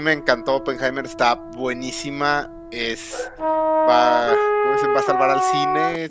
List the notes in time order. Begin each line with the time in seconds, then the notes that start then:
0.00 E4
3.38 D#4
4.27 G#4
5.07 F#4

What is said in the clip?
me encantó Oppenheimer, está buenísima, es, va, ¿cómo dicen? Va a salvar al cine,